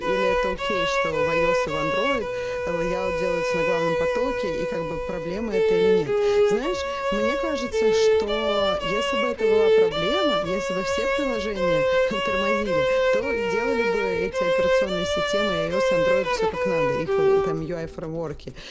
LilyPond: \new Staff \with { instrumentName = "violin" } { \time 4/4 \tempo 4 = 109 b'4 cis''4 b'4 cis''4 | b'1~ | b'2 a'4 gis'4 | cis''2 a'4 d''4 |
cis''4 a'4 d''4 cis''4~ | cis''4 c''4 cis''4 c''4 | ais'2 c''4 d''4~ | d''8 c''4 b'16 a'16 b'4 g'4 | }